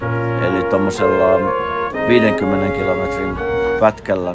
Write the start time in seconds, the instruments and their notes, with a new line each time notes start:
0.00 tuba A#2, trombone C#4, horn F4, trumpet A#4
0.49 tuba A#3
0.96 tuba A3, trombone F4, trumpet C5, horn C5
1.43 tuba A#3, trumpet C#5
1.66 horn A#4
1.91 tuba C4, trombone D#4, horn G#4, trumpet D#5
2.39 tuba C#4, trombone C#4, trumpet F5
3.36 tuba A#3, horn A#4, trumpet F#5